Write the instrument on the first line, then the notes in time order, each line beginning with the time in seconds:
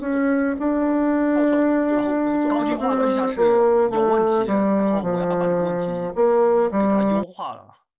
bassoon
0.00 C#4
0.59 D4
2.79 C4
3.36 A#3
3.89 A3
4.46 G3
5.02 F3
6.15 A#3
6.71 G3